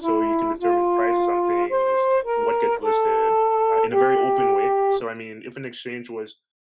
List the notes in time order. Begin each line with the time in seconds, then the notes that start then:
0.00 E4
0.57 F4
1.69 C5
2.23 A#4
2.81 A4
3.88 G4